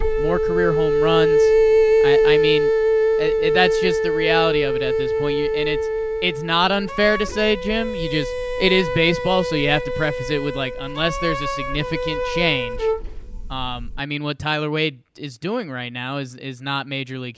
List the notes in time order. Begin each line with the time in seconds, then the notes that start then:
0.00 A4
6.88 C#5
7.30 B4
10.95 C#5
11.78 B4
12.78 A4